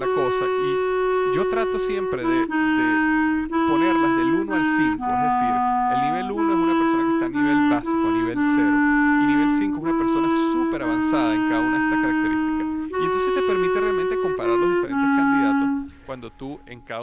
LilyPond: \new Staff \with { instrumentName = "clarinet" } { \time 4/4 \tempo 4 = 121 fis'1~ | fis'8 e'8 dis'2 e'4~ | e'4 dis'4 b2~ | b8. e'2 d'4 e'16~ |
e'8. d'2. e'16~ | e'4.~ e'16 dis'2~ dis'16~ | dis'2 fis'2~ | fis'4 f'4 cis'2 | }